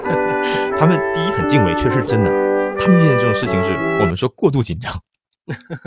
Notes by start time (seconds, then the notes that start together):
0.00 B3 D4 G4 B4
0.69 C#4 E4 A4
1.40 D4
1.74 F#4
1.87 C4
2.06 G3 B3 D4 G4
2.75 G4 B4 D5
3.43 F#3 C#4 A4 E5
3.76 E3 G4